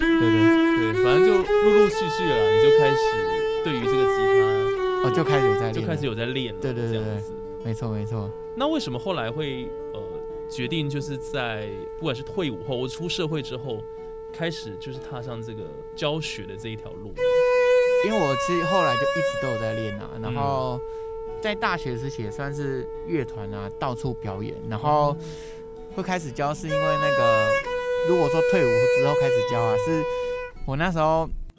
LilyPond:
\new Staff \with { instrumentName = "violin" } { \time 4/4 \tempo 4 = 63 e'4 fis'8 gis'8 a'2 | g'4 fis'8 g'8 a'2~ | a'1~ | a'1~ |
a'2 b'4 cis''4~ | cis''4 a'2.~ | a'1 | cis''4 b'2. | }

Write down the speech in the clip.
对对对，反正就陆陆续续了，你就开始对于这个吉他。哦，就开始有在练，就开始有在练了。对对对，没错没错。那为什么后来会呃决定就是在不管是退伍后或出社会之后，开始就是踏上这个教学的这一条路呢？因为我其实后来就一直都有在练啊，然后在大学时期也算是乐团啊，到处表演，然后会开始教，是因为那个如果说退伍之后开始教啊，是我那时候